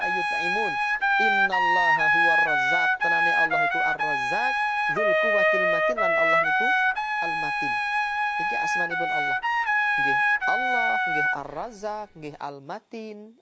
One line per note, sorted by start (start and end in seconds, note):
0.00 0.99 G#5
1.00 1.50 G5
1.51 1.98 A#5
1.98 2.47 G#5
2.47 2.96 F#5
2.99 3.49 G#5
3.50 3.70 F5
3.70 3.95 F#5
3.98 4.95 G#5
4.95 5.95 D#5
5.96 6.44 E5
6.44 6.93 F#5
6.95 8.90 G#5
8.90 9.39 F#5
9.42 9.65 A#5
9.65 10.40 G#5
10.40 11.39 F#5